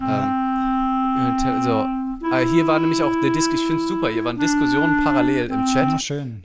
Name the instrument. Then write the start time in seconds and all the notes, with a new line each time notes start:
clarinet
0.00 C4
2.20 E4
4.35 D4
5.46 C4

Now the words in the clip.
Ja. Ähm, so, äh, hier war nämlich auch der Dis ich finde es super, hier waren Diskussionen parallel im Chat. Ah, schön.